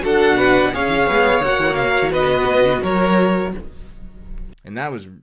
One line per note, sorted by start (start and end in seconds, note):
0.00 0.74 D4
0.00 0.70 F#4
0.00 0.36 A4
0.00 0.74 F#5
0.36 0.71 B4
0.73 1.07 C#4
0.73 1.42 G#4
0.73 2.11 C#5
0.73 1.43 F5
1.07 1.41 B3
1.42 2.12 A#3
1.42 3.52 F#4
1.42 1.75 F#5
1.75 2.09 F5
2.11 2.82 B3
2.11 2.81 B4
2.11 2.83 D#5
2.82 3.53 F#3
2.82 3.52 A#4
2.82 3.53 C#5